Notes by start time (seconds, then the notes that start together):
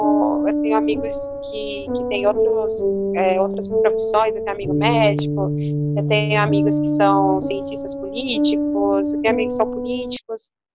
0.00 D4
0.94 C#4
1.87 B3
2.33 A3
2.78 G3
3.69 A3
4.64 D3
6.46 D4
7.41 C#4
8.32 D4
9.27 B3